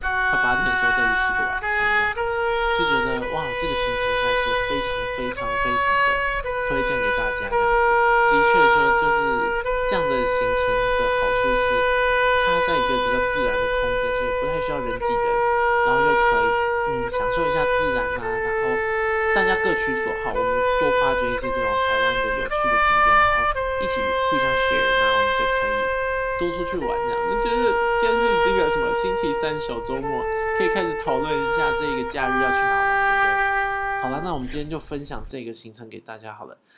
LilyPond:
\new Staff \with { instrumentName = "oboe" } { \time 4/4 \tempo 4 = 56 fis'4. gis'8 ais'4 b'4~ | b'4 cis''4 b'4 ais'4~ | ais'4 b'2.~ | b'2 ais'2 |
b'4 a'2 b'4 | c''4 d''4 c''2~ | c''4 ais'2. | a'4 ais'4 g'2 | }